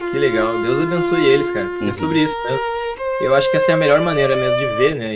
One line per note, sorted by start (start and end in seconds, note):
0.00 1.97 F4
1.98 2.96 A#4
2.97 3.94 C5
3.94 4.92 D5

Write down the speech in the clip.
Que legal. Deus abençoe eles, cara. Porque é uhum. é sobre isso mesmo. Eu acho que essa é a melhor maneira mesmo de ver, né?